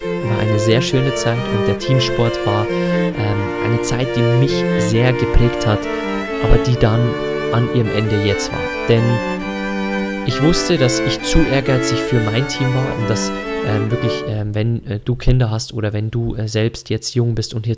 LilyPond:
<<
  \new Staff \with { instrumentName = "violin" } { \time 4/4 \tempo 4 = 134 c''2 d''4 dis''4 | c''4 d''4 c''4 ais'4~ | ais'4 d''4 c''4 ais'4 | d''4 e''2 d''4~ |
d''4. e''8 fis''4 g''4 | a''4 g''2 e''4 | fis''4 g''4 e''4 fis''4~ | fis''4 e''2 d''4 | }
  \new Staff \with { instrumentName = "violin" } { \time 4/4 a'8 ais'8 c''4 ais'2 | c''4. ais'4 a'8 f'4~ | f'4 ais'4 a'4 f'4~ | f'4 ais'4 a'4 fis'4~ |
fis'4. g'8 a'4 b'4 | c''4 b'2 g'4 | c''4 b'4 a'2 | b'2 a'8 g'8 fis'4 | }
  \new Staff \with { instrumentName = "viola" } { \time 4/4 f'2. g'4 | f'2~ f'8 dis'8 d'4~ | d'4 f'4. dis'8 d'4~ | d'2 cis'4 a4~ |
a2 d'2~ | d'2. c'8 d'8 | e'4 d'4 e'4 d'4~ | d'2 cis'4 a4 | }
  \new Staff \with { instrumentName = "cello" } { \time 4/4 f8 g8 a8 f8 ais8 a8 g4 | a4 ais4 f4 ais,4~ | ais,4 ais4 f4 ais,4 | ais4 a8 g8 a4 d4~ |
d2 d'8 c'8 b8 a8 | g8 fis8 g2 c'8 b8 | a4 b4 cis'4 d'8 cis'8 | b8 a8 g4 a4 d4 | }
>>